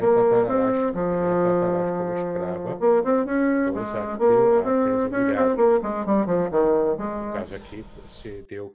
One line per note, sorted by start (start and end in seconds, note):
0.00 0.47 A#3
0.47 0.93 C4
0.94 2.79 F3
2.79 3.03 A#3
3.04 3.25 C4
3.25 3.72 C#4
3.74 4.18 G#3
4.18 4.63 A#3
4.63 5.10 C4
5.11 5.34 C#4
5.35 5.56 C4
5.56 5.79 A#3
5.82 6.05 G#3
6.05 6.26 G3
6.26 6.49 F3
6.51 6.97 D#3
6.97 7.44 G#3